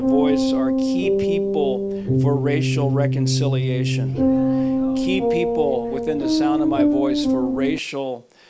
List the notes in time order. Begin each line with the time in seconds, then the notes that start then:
0.00 C4
1.01 G3
2.07 C3
4.17 C4
5.19 A#3
6.20 D#4
6.75 D4
7.23 C4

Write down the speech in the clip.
voice are key people for racial reconciliation. Key people within the sound of my voice for racial